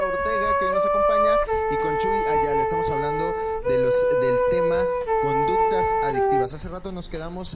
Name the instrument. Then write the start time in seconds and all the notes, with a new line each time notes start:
flute
0.00 C#5
0.72 D5
1.47 A4
3.63 B4
5.06 A4
6.12 G4